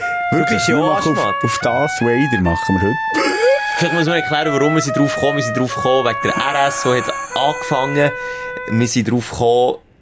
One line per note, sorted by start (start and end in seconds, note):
0.00 0.81 F5
0.81 1.60 C#5
1.60 2.00 F#5
2.00 2.40 G#5
2.44 3.23 A5
3.23 4.04 G#5
4.06 4.44 F#5
4.44 4.84 E5
4.87 5.68 D#5
5.68 7.30 C#5
7.30 8.92 B4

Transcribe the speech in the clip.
Wirklich, ja wir auch machen auf, auf Darth Vader machen wir heute. Vielleicht muss man erklären, warum wir sind drauf gekommen. Wir sind drauf gekommen wegen der RS, die hat angefangen. Wir sind drauf gekommen,